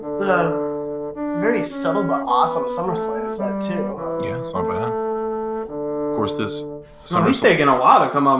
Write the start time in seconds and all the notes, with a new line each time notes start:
0.00 D3
1.14 D4
1.69 C#4
2.25 B3
2.85 A3
3.37 G3
3.96 E3
4.52 A3
5.67 D3